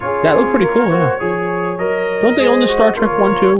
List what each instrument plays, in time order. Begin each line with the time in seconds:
0.00 tuba C#4, trombone F4, horn G#4, trumpet C#5
0.32 tuba C4
0.60 tuba A#3, horn A#4
0.89 trombone F#4, horn C5
1.17 tuba F3, trombone G#4, horn C#5
1.77 tuba F#3, trombone A#4, trumpet D#5
2.37 tuba G#3, trombone G#4, horn C5
2.68 trombone F#4
2.94 tuba A#3, trombone F4, horn A#4, trumpet C#5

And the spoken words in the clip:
that looked pretty cool. Yeah. Don't they own the Star Trek one too,